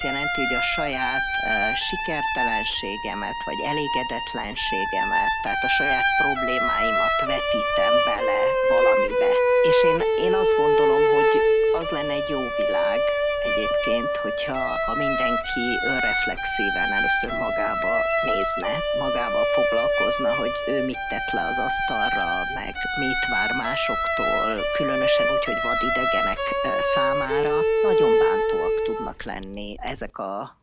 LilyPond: \new Staff \with { instrumentName = "violin" } { \time 4/4 \tempo 4 = 66 f''4 g''4 a''4 ais''4~ | ais''4 a''4 g''4 e''4 | d''4 c''4 b'4 a'4~ | a'4 d''2. |
e''4 fis''4 g''4 e''4~ | e''8 d''2~ d''8 g''4~ | g''4 fis''4 e''4 d''4 | e''4 cis''4 a'2 | }